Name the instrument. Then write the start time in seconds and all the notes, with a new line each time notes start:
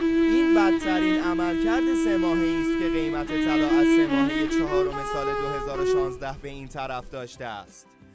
viola
0.00 E4
0.80 D#4
1.22 E4
3.28 D#4
3.68 E4
4.07 C#4
4.27 D#4
4.49 E4
4.67 F#4
4.92 G#4
5.74 F#4